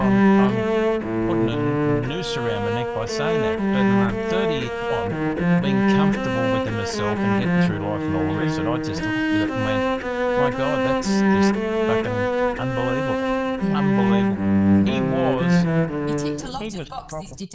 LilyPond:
\new Staff \with { instrumentName = "cello" } { \time 4/4 \tempo 4 = 117 g4 a4 a,4 d4 | ais2 a4 g4 | a4 ais4 dis8 f8 g4 | c'4 ais8 gis8 g8 f8 dis4~ |
dis4. dis'4 c'4 b8~ | b8 c'4 g4 a4 b8~ | b8 c'2 g4. | g,4 c4 f8 e8 d4 | }